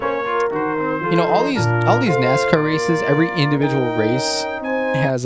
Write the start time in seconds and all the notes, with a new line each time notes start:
0.00 A#3 C#4 C5 C#5
0.25 F4 A#4
0.51 D#3 F#4 C5
0.78 C4
0.99 F3 F4 A4
1.29 D#4
1.54 A#2 D4 F4 A#4
2.05 A3 F4 C5 F5
2.55 A#3 A#4 D5
3.59 D#4 G5
4.11 C#4
4.60 C4 C5 G#5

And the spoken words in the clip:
You know, all these all these NASCAR races, every individual race has